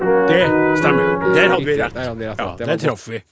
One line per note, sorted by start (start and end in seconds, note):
0.00 0.41 F#3
0.00 0.41 A#3
0.00 0.41 C#4
0.00 0.39 F#4
0.39 0.80 D#3
0.39 0.79 D#4
0.39 0.79 F#4
0.39 1.20 B4
0.79 1.21 F3
0.79 1.60 C#4
0.79 1.20 G#4
1.20 1.64 F#3
1.20 1.62 F#4
1.20 1.61 A#4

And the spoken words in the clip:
Det stemmer jo. Der er hadde vi rett. Der hadde vi rett. Ja, Det der traff vi.